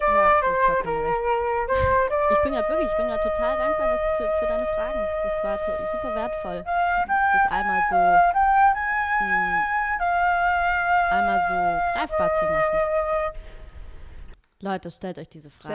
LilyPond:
\new Staff \with { instrumentName = "flute" } { \time 4/4 \tempo 4 = 144 d''4 c''4 ais'2 | c''4 d''4 dis''2~ | dis''1~ | dis''1 |
f''4 g''4 gis''4 f''4 | g''4 gis''2. | f''1~ | f''4 dis''2. | }